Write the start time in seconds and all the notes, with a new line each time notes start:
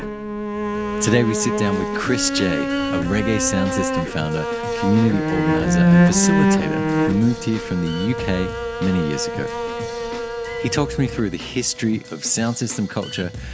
0.00 G#3
2.04 C#4
3.04 C4
4.08 A#3
5.11 D#3
5.63 F3
6.12 G3
6.60 D#3
7.10 A#3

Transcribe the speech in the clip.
Today we sit down with Chris J, a reggae sound system founder, community organiser, and facilitator who moved here from the UK many years ago. He talks me through the history of sound system culture,